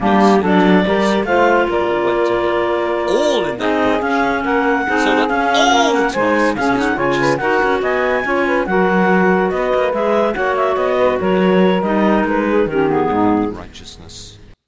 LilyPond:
<<
  \new Staff \with { instrumentName = "clarinet" } { \time 4/4 \tempo 4 = 142 g'4 d''2 f''4 | d''1~ | d''8 dis''4 f''4 fis''4.~ | fis''8 f''4. fis''8 gis''4 f''8 |
fis''8 gis''4 fis''4 gis''4.~ | gis''8 fis''2 dis''4 e''8~ | e''8 fis''8 e''8 dis''4 cis''4. | dis''4 b'4 ais'8 gis'4. | }
  \new Staff \with { instrumentName = "saxophone" } { \time 4/4 d'4 a'4 ais'4 c''4 | ais'1~ | ais'8 gis'2 ais'4 gis'8~ | gis'4. ais'4 c''4 gis'8~ |
gis'8 cis''8 b'8 ais'4 dis''4 cis''8 | b'8 ais'2 b'4.~ | b'8 cis''4. b'8 ais'4.~ | ais'4. gis'8 g'4 dis'4 | }
  \new Staff \with { instrumentName = "clarinet" } { \time 4/4 ais4 d'4 g'4 f'4~ | f'1~ | f'8 dis'4 cis'2 dis'8~ | dis'8 cis'2 dis'4 cis'8 |
dis'8 f'4 fis'2 f'8~ | f'8 fis'2. gis'8~ | gis'8 fis'2.~ fis'8 | dis'2 cis'8 b4. | }
  \new Staff \with { instrumentName = "cello" } { \time 4/4 g4 fis4 g4 a4 | ais1~ | ais8 c'4 cis'4 ais4 c'8~ | c'8 cis'4 ais4 gis4 cis'8~ |
cis'8 cis4 dis'8 cis'8 b4 cis'8~ | cis'8 fis2 b8 ais8 gis8~ | gis8 ais4 b4 fis4. | g4 gis4 dis4 gis,4 | }
>>